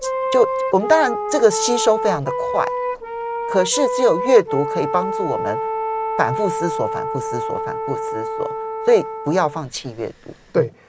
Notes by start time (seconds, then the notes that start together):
0.00 C5
0.77 G#4
1.46 A4
2.23 B4
3.00 A#4
3.70 B4
4.44 A4